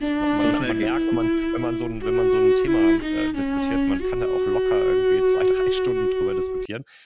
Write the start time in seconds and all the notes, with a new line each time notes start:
0.01 D4
0.65 E4
2.01 F#4
2.66 E4
3.01 D#4
3.33 C#4
3.99 F#4